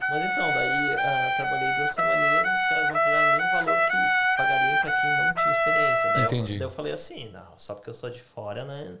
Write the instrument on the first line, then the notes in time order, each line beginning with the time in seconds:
trumpet
0.00 F#5
0.96 G5
1.43 F#5
1.96 E5
2.44 F#5
2.93 E5
3.39 F#5
3.66 E5
3.90 F#5
4.37 G5
4.86 F#5
5.36 E5